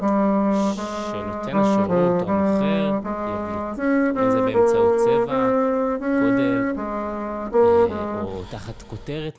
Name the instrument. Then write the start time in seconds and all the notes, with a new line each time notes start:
bassoon
0.00 G3
0.76 G#3
1.51 G3
1.87 F3
2.26 G3
3.03 G#3
3.76 C#4
4.14 C4
4.52 A#3
5.28 C4
5.99 C#4
6.76 G#3
7.51 A#3
7.88 G#3